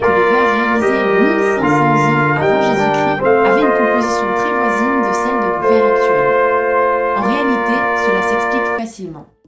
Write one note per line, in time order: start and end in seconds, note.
0.00 0.79 A#3
0.00 0.80 F4
0.00 3.18 A#4
0.00 0.81 D5
0.80 1.59 G3
0.80 1.60 G4
0.80 1.61 D#5
1.59 2.39 D3
1.59 2.36 F4
1.59 2.41 F5
2.36 3.20 G3
2.36 2.76 D#4
2.36 3.21 G5
2.78 3.18 D4
3.18 4.00 A3
3.18 3.60 C4
3.18 3.98 C5
3.18 3.62 F5
3.61 8.79 F4
3.61 4.01 D#5
4.00 5.60 A#3
4.00 5.60 A#4
4.00 5.61 D5
5.60 7.20 A3
5.60 7.21 C5
7.20 8.79 A#3
7.20 8.79 A#4
7.20 8.79 D5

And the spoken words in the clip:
que les verres réalisés 1500 ans avant Jésus-Christ avaient une composition très voisine de celle de nos verres actuels. En réalité, cela s'explique facilement.